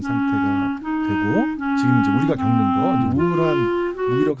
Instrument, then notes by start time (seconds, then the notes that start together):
clarinet
0.00 C#4
0.81 D#4
1.56 C#4
2.34 C4
3.16 F4
3.94 F#4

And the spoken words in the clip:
상태가 되고, 지금 이제 우리가 겪는 거, 이제 음. 우울한 무기력